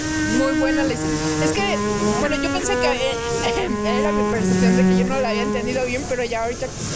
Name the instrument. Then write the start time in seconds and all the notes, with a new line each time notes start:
cello
0.00 D#4
0.87 D#3
1.55 G#3
2.26 C#4
2.63 B3
2.95 A#3
3.67 G#3
4.37 F#3
5.10 G#3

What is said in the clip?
muy buena la historia. Es que, bueno, yo pensé que eh, era mi percepción de que yo no la había entendido bien, pero ya ahorita